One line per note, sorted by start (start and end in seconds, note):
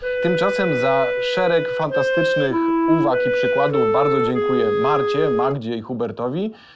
0.01 1.87 B4
1.89 2.50 C5
2.50 3.10 E4
3.10 3.71 B4
3.71 4.32 A4
4.32 5.56 G#4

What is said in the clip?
Tymczasem za szereg fantastycznych uwag i przykładów bardzo dziękuję Marcie, Magdzie i Hubertowi.